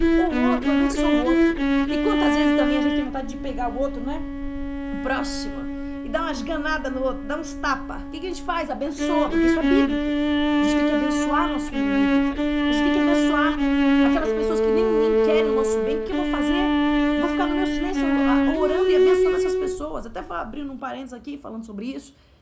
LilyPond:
\new Staff \with { instrumentName = "viola" } { \time 4/4 \tempo 4 = 97 e'8 b8 cis'8 d'8 e'8 cis'8 d'4~ | d'4 cis'2.~ | cis'1~ | cis'2~ cis'8 d'8 e'8 cis'8 |
d'2. cis'4 | d'2 cis'4 a4~ | a2 d'2~ | d'4 cis'4 fis'2 | }